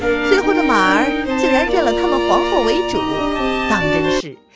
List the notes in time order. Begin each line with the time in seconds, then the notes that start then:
0.00 A#3 D4 A#4 F5
0.41 D#4 G5
0.83 D4
1.24 C4 C5 A5
1.65 A#3 F4 D5
1.72 A#5
2.92 D#4 G4 D#5
3.17 D4
3.35 C4 A5
3.78 D4 F#4 D5
4.03 C5